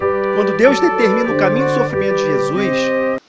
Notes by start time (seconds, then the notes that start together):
0.00 G3 G4 B4 D5
0.63 F#3 A4
0.96 B4
1.24 D3 G4 C5
1.58 F#4
1.89 G3 G4 B4
2.53 C4 C5 D#5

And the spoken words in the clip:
quando Deus determina o caminho do sofrimento de Jesus,